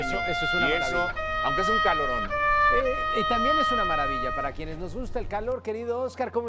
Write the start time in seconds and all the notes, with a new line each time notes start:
0.00 F5
1.15 D#5
2.29 D5
2.83 D#5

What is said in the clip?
Eso- eso es una y Eso, maravilla. aunque es un calorón. Eh, y también es una maravilla para quienes nos gusta el calor, querido Oscar, ¿cómo